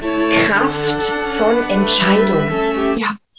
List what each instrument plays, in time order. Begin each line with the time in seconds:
0.00 cello A3, viola E4, violin C#5 A5
0.49 cello D3, viola D4, violin A4 F#5
1.00 cello D4
1.24 cello C#4
1.50 cello B3, violin B4
1.74 cello A3
1.97 cello G3, violin E5
2.48 cello A3, viola C#4, violin A4
2.75 violin G4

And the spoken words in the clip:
Kraft von Entscheidung. Ja,